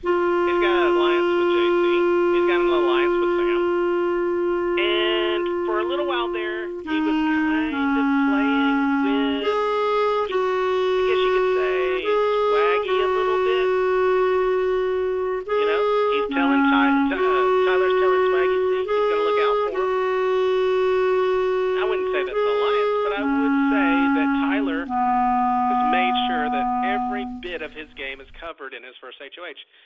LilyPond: \new Staff \with { instrumentName = "clarinet" } { \time 4/4 \tempo 4 = 70 f'1~ | f'1 | dis'4 cis'2 gis'4 | fis'2 gis'4 fis'4~ |
fis'2 gis'4 cis'4 | fis'2 gis'4 fis'4~ | fis'2 gis'4 cis'4~ | cis'4 b2. | }